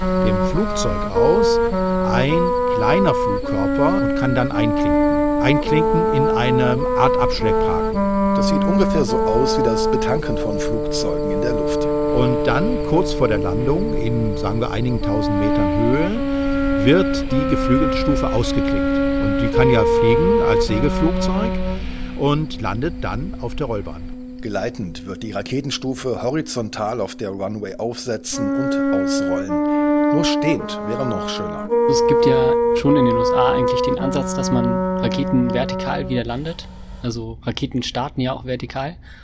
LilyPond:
\new Staff \with { instrumentName = "bassoon" } { \time 4/4 \tempo 4 = 53 fis8 gis8 ais8 fis8 b4 cis'4 | d'4 a4 b8 a8 g4 | a4 d2.~ | d4~ d16 d'4 cis'4 c'8.~ |
c'16 cis'4 ais4 fis4 b8.~ | b1~ | b4 cis'4 d'4 gis4 | ais4 b4 fis2 | }